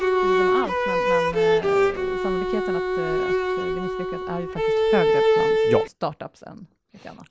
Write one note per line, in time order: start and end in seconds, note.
0.00 0.65 F#4
0.68 1.33 B4
1.34 1.62 A4
1.62 1.94 G4
1.95 4.55 F#4
4.55 5.85 A4